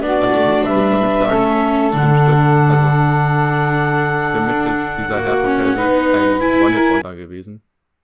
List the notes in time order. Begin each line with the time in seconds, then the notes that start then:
0.00 B3 D4 F#4 D5
0.35 A3
0.64 G3 B4 E5
1.28 A3 C#4 A4
1.92 D3 D4 F#5
4.48 D4
5.12 A#3 F#4
5.44 C#4
5.76 B3 D#4 B4
6.40 E4 G#5
6.73 A#4